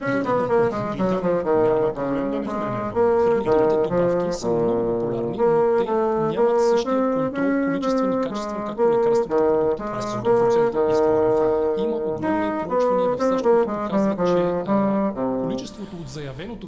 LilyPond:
\new Staff \with { instrumentName = "bassoon" } { \time 4/4 \tempo 4 = 123 cis'8 b8 ais8 gis8 fis8 f8 dis4 | cis4 gis4 ais4 dis4 | f4 ais,2 ais4 | a4 ais4 c'4 cis'4 |
c'4 gis4 ais4 dis4 | gis4 ais4 dis2~ | dis4 dis'4 b4 c'8 ais8 | gis8 g8 f4 g4 c4 | }